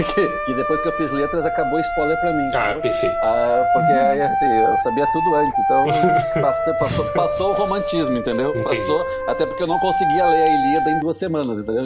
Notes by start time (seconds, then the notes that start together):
0.00 D5
1.39 F5
2.77 E5
3.46 F5
4.17 G5
4.83 A5
5.52 G5
5.87 F5
6.21 E5
6.90 D5
8.29 C5
9.66 G5